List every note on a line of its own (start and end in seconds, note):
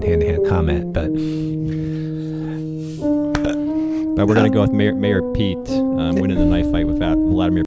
0.00 0.33 G#3
0.35 0.66 G3
0.66 0.98 F3
0.98 2.98 D#3
3.01 3.66 D4
3.66 4.32 D#4
4.34 5.00 C4
5.00 5.67 B3
5.67 6.34 C4
6.35 7.00 D4
7.00 7.65 D#4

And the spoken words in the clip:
hand to hand combat. But but we're gonna go with Mayor, Mayor Pete um, winning the knife fight with Vladimir